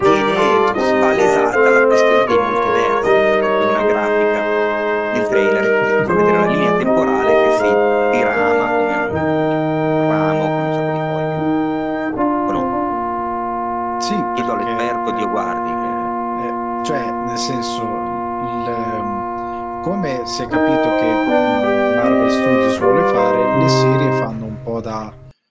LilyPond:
<<
  \new Staff \with { instrumentName = "trumpet" } { \time 4/4 \tempo 4 = 79 d''4 dis''4 f''8 dis''8 cis''4 | dis''8 cis''8 c''2 ais'4 | c''8 d''8 dis''4 f''2 | g''1 |
ais''1~ | ais''1~ | ais''2. g''4~ | g''4 dis''4 d''8 c''4. | }
  \new Staff \with { instrumentName = "horn" } { \time 4/4 ais'8 a'8 g'4 c''4 ais'4~ | ais'4 gis'2 ais'4 | gis'4 g'4 c''4 ais'4~ | ais'1 |
d''1~ | d''1~ | d''2. ais'8 c''8 | d''4. c''8 b'4 g'4 | }
  \new Staff \with { instrumentName = "trombone" } { \time 4/4 g'8 f'8 dis'8 d'8 c'4 f'4 | dis'1 | gis4 dis'2 d'4 | dis'1 |
f'1~ | f'1~ | f'2. dis'4 | d'8 g'4. f'8 dis'4. | }
  \new Staff \with { instrumentName = "tuba" } { \time 4/4 g4 c'8 ais8 a4 ais8 gis8 | g4 gis2 g4 | f4 c'8 ais8 gis4 ais4 | dis2. dis'4 |
d'8 c'16 d'16 ais2.~ | ais1~ | ais2. dis'4 | b4 c'4 g4 c4 | }
>>